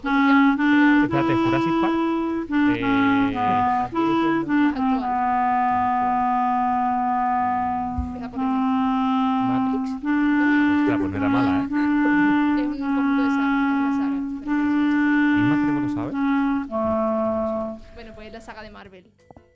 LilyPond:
\new Staff \with { instrumentName = "clarinet" } { \time 4/4 \tempo 4 = 108 cis'4 d'4 e'2~ | e'8 d'8 cis'4 b4 e'4 | d'8 c'8 b2.~ | b2. c'4~ |
c'2 d'2 | cis'4 d'2 cis'4~ | cis'2 d'2~ | d'4 cis'4 a2 | }